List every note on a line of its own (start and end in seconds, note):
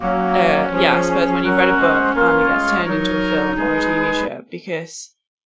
0.00 0.71 F#3
0.00 0.70 A#3
0.00 1.44 C#4
0.00 0.71 F#4
0.70 1.42 F3
0.70 2.85 C#4
0.70 1.44 G#4
1.43 1.77 F#3
1.43 2.15 F#4
1.43 1.79 A#4
1.77 2.13 G#3
1.77 2.13 C5
2.13 2.50 A#3
2.13 2.84 F4
2.13 3.56 C#5
2.50 2.86 G#3
2.84 3.57 F#3
2.84 4.28 D#4
2.84 3.56 A#4
3.56 4.28 G#3
3.56 4.27 G#4
3.56 4.28 B4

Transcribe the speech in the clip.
uh, yeah, I suppose when you've read a book and it gets turned into a film or a TV show, because